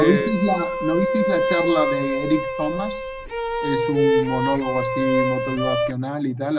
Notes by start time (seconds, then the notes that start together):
0.00 C5
3.29 A#4
3.94 A4
4.25 A#4
4.60 C5
5.56 D5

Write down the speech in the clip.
visteis, la, ¿No visteis la charla de Eric Thomas? Es un monólogo así motivacional y tal.